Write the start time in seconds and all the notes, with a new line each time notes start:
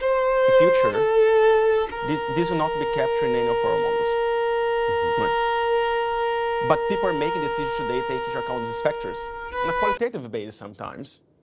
0.00 C5
0.92 A4
1.90 A#4
9.51 B4